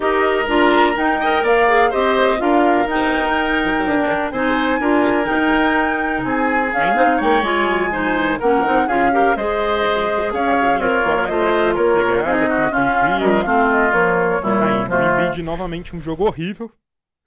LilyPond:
<<
  \new Staff \with { instrumentName = "flute" } { \time 4/4 \tempo 4 = 125 dis''4 ais''4 g''4 f''4 | dis''4 f''4 g''2~ | g''4 gis''2 g''4~ | g''4 gis''4 f''4 g''8 gis''8~ |
gis''4. fis''4 f''4 dis''8~ | dis''4. f''4 cis''4 dis''8~ | dis''8 cis''4 dis''4 f''4 dis''8 | f''8 dis''8 cis''2 c''4 | }
  \new Staff \with { instrumentName = "oboe" } { \time 4/4 ais'2~ ais'8 dis''8 d''4 | c''4 ais'2.~ | ais'4 c''4 ais'2~ | ais'4 gis'2 cis''4~ |
cis''8 c''4 ais'4 gis'8 ais'8 c''8~ | c''4. cis''4 f'4 c''8~ | c''8 ais'4 gis'8 fis'8 f'4 ais'8 | f'2 e'4 f'4 | }
  \new Staff \with { instrumentName = "clarinet" } { \time 4/4 g'4 f'4 dis'8 ais'4 gis'8 | g'4 f'4 dis'2~ | dis'16 d'8. dis'4 f'4 dis'4~ | dis'2 cis'8 dis'4 f'8~ |
f'8 dis'4 cis'8 dis'8 f'8 g'8 gis'8~ | gis'2~ gis'8 ais'4 f'8~ | f'4. dis'4 cis'4. | c'4 f4 g4 a4 | }
  \new Staff \with { instrumentName = "bassoon" } { \time 4/4 dis'4 d'4 dis'4 ais4 | c'4 d'4 dis'2 | d'4 c'4 d'4 dis'4~ | dis'4 c'4 cis'8 c'8 ais8 gis8~ |
gis4. ais8 c'8 cis'4 gis8~ | gis4. cis'4 c'8 ais8 a8~ | a8 ais4 c'4 cis'4 g8 | a4 ais4 ais,4 f4 | }
>>